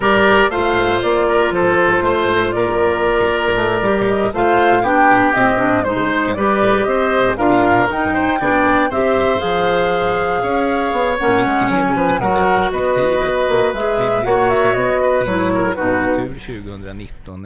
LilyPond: <<
  \new Staff \with { instrumentName = "flute" } { \time 4/4 \tempo 4 = 118 d''4 f''4 d''4 c''4~ | c''4 d''2. | dis''8 f''4 g''4 dis''4 c''8~ | c''8 d''4 dis''4 f''4 g''8~ |
g''4. e''4 f''4.~ | f''2 fis''4 gis''4 | fis''4 dis''2 e''4 | fis''8 e''8 dis''4 cis''4 b'4 | }
  \new Staff \with { instrumentName = "oboe" } { \time 4/4 ais'4 c''4. ais'8 a'4 | c''4 ais'2.~ | ais'8 c''4 g'2 c''8~ | c''8 b'4 c''4 ais'4. |
c''8 d''4 c''2~ c''8~ | c''8 cis''2. b'8 | ais'4 b'2. | cis''4. b'4 ais'8 fis'4 | }
  \new Staff \with { instrumentName = "clarinet" } { \time 4/4 g'4 f'2.~ | f'2.~ f'8 g'8~ | g'8 f'4 d'4 c'8 d'8 dis'8~ | dis'8 g'2 f'4 dis'8~ |
dis'8 d'4 g'4 gis'4.~ | gis'2 cis'2 | fis'2. gis'4 | fis'2 e'4 dis'4 | }
  \new Staff \with { instrumentName = "bassoon" } { \time 4/4 g4 a4 ais4 f4 | a4 ais2 a8 g8~ | g8 a4 b4 c'4 gis8~ | gis8 g4 c'4 d'4 dis'8~ |
dis'8 b4 c'4 f4.~ | f8 cis'4 b8 ais8 gis8 fis8 f8 | fis4 b4. ais8 gis4 | ais4 b4 fis4 b,4 | }
>>